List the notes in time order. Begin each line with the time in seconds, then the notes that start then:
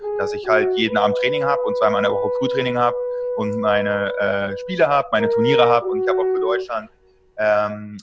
0.00 G#4
0.43 F#4
0.86 B4
5.17 A#4
5.81 F#4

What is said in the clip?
dass ich halt jeden Abend Training habe und zweimal in der Woche Frühtraining habe und meine äh, Spiele habe, meine Turniere habe und ich habe auch für Deutschland ähm,